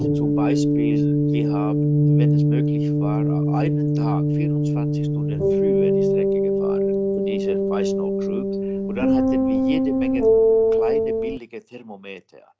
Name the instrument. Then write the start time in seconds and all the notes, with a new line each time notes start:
tuba
0.00 D3
5.39 G3
8.99 C4
10.18 A3